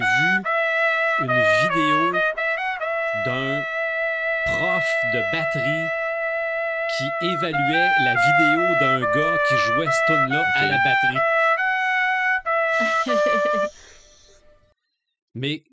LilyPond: \new Staff \with { instrumentName = "trumpet" } { \time 4/4 \tempo 4 = 140 fis''4 e''2 dis''4 | cis''4 dis''8 e''8 fis''8 e''4.~ | e''1~ | e''1~ |
e''4. f''8 g''4 f''4 | e''4 d''2 e''4 | fis''4 g''4 e''4 fis''4~ | fis''4 e''4. d''4. | }